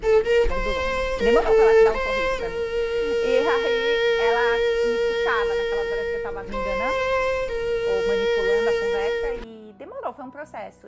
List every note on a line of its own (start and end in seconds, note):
0.02 0.24 A4
0.24 0.49 A#4
0.49 1.19 C5
1.19 1.43 A#4
1.46 1.94 A4
1.94 2.39 C5
2.39 6.50 A#4
6.52 7.49 C5
7.49 9.42 A#4